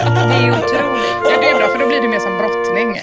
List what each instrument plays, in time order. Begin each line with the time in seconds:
0.00 tuba A#2, trombone D4, horn F4, trumpet A#4
0.58 tuba A#3, trombone F4, horn A#4, trumpet D5
1.18 tuba A3, horn C5, trumpet F5
1.77 tuba A#3, horn A#4, trumpet D5